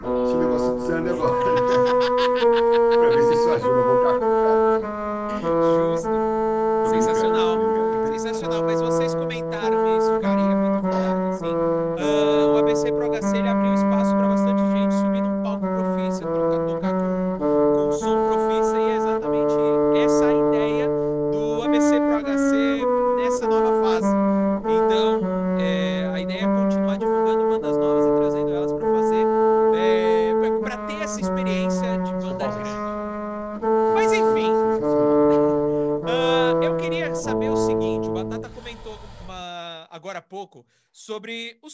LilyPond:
\new Staff \with { instrumentName = "bassoon" } { \time 4/4 \tempo 4 = 50 b,4 b4 ais4 b8 a8 | gis8 e8 a2 e4 | a8 g8 fis8 e8 d4 g4~ | g4 fis8 e8 fis8 d8 a4 |
d2 d'8 cis'8 b8 a8 | g8 a8 fis4 g8 a8 d4 | a4. gis8 fis4 gis4 | a4 d4 e4 a,4 | }